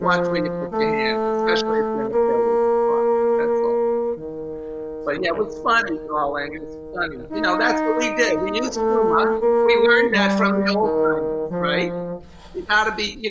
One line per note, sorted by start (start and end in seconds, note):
0.00 0.70 F3
0.70 2.10 A3
2.11 4.15 A#3
4.15 7.29 D#3
7.29 8.69 D#4
8.73 9.40 A3
9.40 10.09 A#3
10.11 10.81 G3
10.81 11.49 D#3
11.49 12.19 F3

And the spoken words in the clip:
watch where you put your hands, especially if you're in the produce department. That's all. But yeah, it was funny, darling. It was funny. You know, that's what we did. We used humor. We learned that from the old timers, right? You gotta be, you